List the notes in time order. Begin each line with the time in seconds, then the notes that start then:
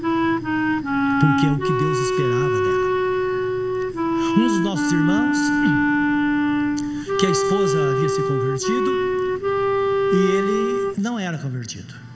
0.00 E4
0.41 D#4
0.82 C#4
1.58 F#4
3.93 E4
4.71 D4
7.06 G4
8.60 F#4
9.40 G4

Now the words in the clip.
Porque é o que Deus esperava dela. Um dos nossos irmãos, que a esposa havia se convertido, e ele não era convertido.